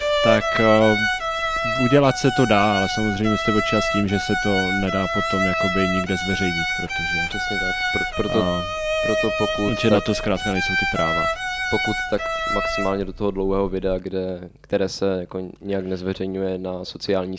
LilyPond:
\new Staff \with { instrumentName = "violin" } { \time 4/4 \tempo 4 = 148 d''4 e''4 fis''4 e''4~ | e''4 fis''2. | e''2 fis''2 | e''2. fis''4~ |
fis''4 g''4 fis''2 | dis''1~ | dis''4. fis''8 g''4 e''4 | fis''2 e''2 | }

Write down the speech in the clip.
tak udělat se to dá, ale samozřejmě jste očas s tím, že se to nedá potom jakoby nikde zveřejnit, protože... Přesně tak, Pro, proto, a, proto pokud... Tak, na to zkrátka nejsou ty práva. Pokud tak maximálně do toho dlouhého videa, kde, které se jako nějak nezveřejňuje na sociální